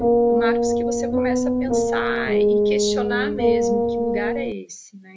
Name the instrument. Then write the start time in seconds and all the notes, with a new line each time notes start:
tuba
0.00 A#3
1.11 B3
1.69 A#3
2.25 G#3
3.38 A#3